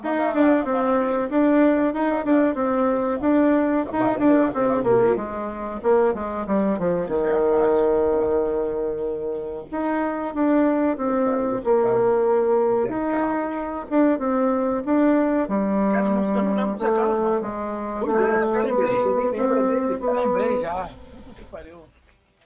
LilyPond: \new Staff \with { instrumentName = "bassoon" } { \time 4/4 \tempo 4 = 93 dis'8 d'8 c'4 d'4 dis'8 d'8 | c'4 d'4 dis'8 d'8 c'8 ais8 | gis4 ais8 gis8 g8 f8 dis4~ | dis2. dis'4 |
d'4 c'4 ais2 | dis'4. d'8 c'4 d'4 | g2 a4 gis4 | a4 b4 c'4 b4 | }